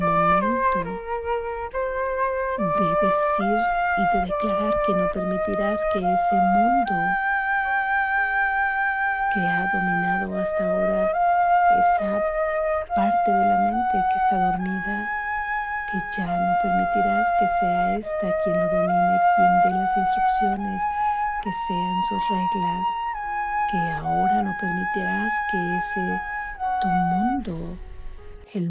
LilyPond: \new Staff \with { instrumentName = "flute" } { \time 4/4 \tempo 4 = 70 d''8 c''8 ais'4 c''4 d''4 | f''4 d''4 dis''4 f''4 | g''1 | dis''4 f''4 dis''4 f''4 |
fis''4 gis''2 f''4~ | f''4 dis''4 f''4 fis''4 | gis''4 ais''2 gis''4 | fis''8 gis''2~ gis''8 fis''4 | }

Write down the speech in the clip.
momento de decir y de declarar que no permitirás que ese mundo que ha dominado hasta ahora esa parte de la mente que está dormida, que ya no permitirás que sea esta quien lo domine, quien dé las instrucciones, que sean sus reglas, que ahora no permitirás que ese tu mundo, el